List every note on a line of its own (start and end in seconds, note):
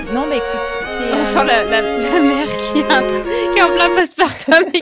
0.00 0.80 A#3
0.00 0.84 C#5
0.00 1.65 F#5
0.06 0.84 A#4
0.84 1.64 C4
0.84 2.83 G#4
0.84 2.04 D#5
1.64 2.44 C#4
1.64 2.44 F5
2.04 2.44 C#5
2.44 3.24 G#3
2.44 3.24 C5
2.44 3.24 D#5
2.85 3.23 F#4
3.23 4.00 A#3
3.23 4.00 F4
3.23 4.00 A#4
3.23 4.00 C#5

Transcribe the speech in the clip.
Non, bah écoute, c'est... On sent la, la, la, mère qui est, en, qui est en plein postpartum et